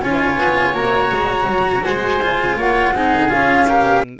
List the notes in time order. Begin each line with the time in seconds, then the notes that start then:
0.00 C#4 F4 C#5 G#5
0.38 B3
0.73 A#3 F#4 A#5
1.11 G#3
1.47 F#3
1.83 G#3 C5 G#5
2.22 F4
2.56 A#3 C#5 F#5
2.92 C4 D#4 G#4
3.29 C#4 F4 F5
3.67 G4 A#4